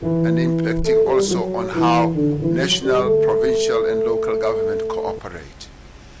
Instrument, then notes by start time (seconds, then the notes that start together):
tuba
0.02 E3
0.84 A3
1.06 G3
1.29 F#3
1.74 E3
2.14 D3
2.41 E3
2.59 F#3
2.83 G3
3.02 A3